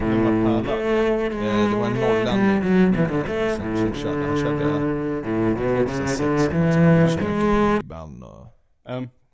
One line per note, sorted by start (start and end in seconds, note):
0.00 0.63 A2
0.66 1.30 A3
1.30 1.95 G#3
1.95 2.27 A3
2.30 2.61 G3
2.61 2.93 F#3
2.95 3.09 E3
3.09 3.25 D3
3.27 3.60 A3
3.60 3.92 A2
3.93 5.23 D3
5.24 5.56 A2
5.56 5.87 B2
5.87 6.18 C#3
6.18 6.50 D3
6.52 7.17 E3
7.20 7.81 G#3